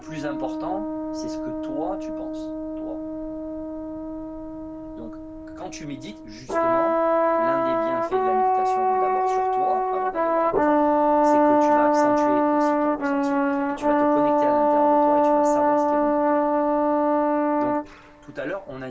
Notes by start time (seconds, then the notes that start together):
0.00 D#4
6.50 E4
8.11 F#4
10.14 E4
10.56 D4
12.99 C#4
13.80 D4